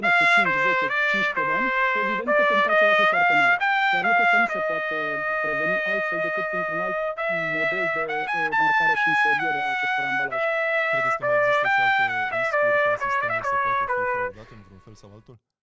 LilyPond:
\new Staff \with { instrumentName = "trumpet" } { \time 4/4 \tempo 4 = 134 f''4 c''4 d''4 c''4~ | c''4 d''4 dis''4 f''4 | g''4 f''4 dis''2~ | dis''1 |
e''2 fis''8 gis''8 a''4 | gis''4 fis''2 e''4~ | e''4 d''4 g''4 fis''8 e''8 | d''4 cis''8 d''16 e''16 cis''4 b'4 | }